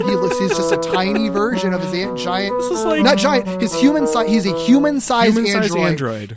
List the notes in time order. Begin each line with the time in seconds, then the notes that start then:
0.00 B3
0.49 E3
1.01 C#3
1.50 F#3
1.99 B2
2.46 B3
2.72 A3
2.96 G3
3.44 F#3
3.69 E3
3.97 D#3
4.43 E3